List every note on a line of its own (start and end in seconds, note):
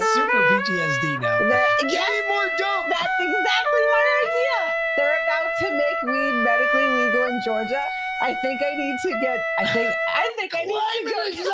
0.00 0.28 A4
0.28 0.58 B4
0.58 1.18 C#5
1.21 1.82 D5
1.82 3.03 E5
3.04 3.64 F#5
3.64 4.25 D5
4.25 6.06 E5
6.06 7.26 D5
7.26 9.08 F#5
9.10 10.30 E5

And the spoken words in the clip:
super PTSD now. Give yes, me more dope. That's exactly my idea. They're about to make weed medically legal in Georgia. I think I need to get. I think. I think I need to go.